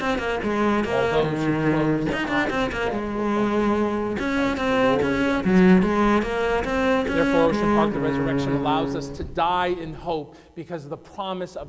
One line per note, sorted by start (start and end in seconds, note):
0.00 0.18 C4
0.18 0.39 A#3
0.43 0.84 G#3
0.84 1.23 A#3
1.23 2.06 D#3
2.12 2.28 D#4
2.28 2.48 D4
2.50 2.70 C4
2.72 2.91 A#3
2.91 4.16 G#3
4.19 4.56 C#4
4.56 4.98 C4
5.02 5.44 C#4
5.44 5.82 F#3
5.82 6.22 G#3
6.22 6.64 A#3
6.64 7.06 C4
7.08 7.49 C#4
7.50 7.91 G#3
7.91 9.16 C#3